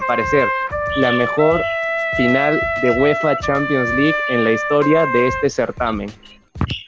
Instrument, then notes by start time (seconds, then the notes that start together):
trumpet
0.00 C5
0.70 D5
1.38 E5
3.42 D5
4.80 C5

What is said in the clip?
parecer la mejor final de UEFA Champions League en la historia de este certamen.